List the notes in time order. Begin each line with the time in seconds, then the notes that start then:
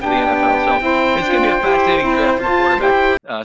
0.00 B3 D4 G4 G5
0.79 C4 E4 C5
1.19 D4 F4
1.61 E4 G4
2.00 C4 E4
2.38 F4 A5
2.44 F4
2.78 E4 G4 G5